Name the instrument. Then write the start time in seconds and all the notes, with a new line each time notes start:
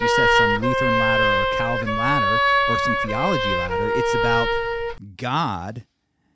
oboe
0.00 A#4
0.62 C5
1.85 C#5
3.07 C5
3.69 A#4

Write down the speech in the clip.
you said some Lutheran ladder or Calvin ladder or some theology ladder it's about God